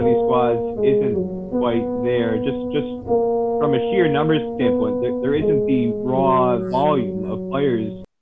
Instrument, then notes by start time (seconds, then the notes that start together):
tuba
0.00 A#3
0.76 G#3
1.13 F#3
1.51 B3
3.07 A#3
4.59 B3
5.40 G#3
6.14 F#3